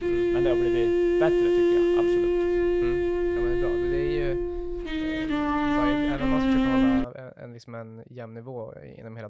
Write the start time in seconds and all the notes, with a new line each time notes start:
0.01 F4
4.85 D#4
5.29 D4
6.19 C4